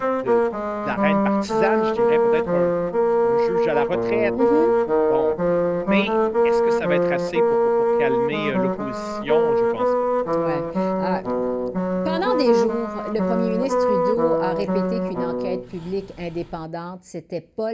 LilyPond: \new Staff \with { instrumentName = "bassoon" } { \time 4/4 \tempo 4 = 123 c'8 ais8 gis4 g4 a4 | ais4 f4 ais2 | ais,4 ais4 dis4 f4 | g8 a8 ais4 f4 ais4~ |
ais4 gis8 fis8 gis4 ais4 | b4 e4 fis4 b,4 | fis4 b8 ais8 gis4 fis4 | b4 e4 fis4 b,4 | }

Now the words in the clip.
de, la reine partisane, je dirais, peut-être un, juge à la retraite. Mm-hmm. bon, mais est-ce que ça va être assez pour, pour calmer l'opposition? Je pense pas. Ouais. Pendant des jours, le premier ministre Trudeau a répété qu'une enquête publique indépendante, c'était pas